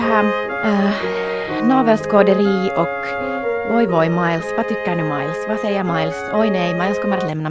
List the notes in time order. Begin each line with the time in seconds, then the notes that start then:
0.00 G#3 G#4 C5 D#5
0.47 C#4 C#5 F5
0.74 D#5
0.99 F#3 A#4
1.47 D#3 F#4 C5
1.71 A#4
1.96 G#3 G#4 C5
2.43 C#4 C#5 F5
3.18 C4
3.42 A#3 A#4
3.65 G#3
3.86 F#3 D#5
4.38 G#3 G#4 C5
5.85 C#4 C#5 F5
6.10 F#5
6.34 G#3 D#5
6.83 C5
7.09 F#4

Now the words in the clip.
här uh navelskåderi och Voi voi Miles, vad tycker nu Miles? Vad säger Miles? Oj nej, Miles kommer att lämna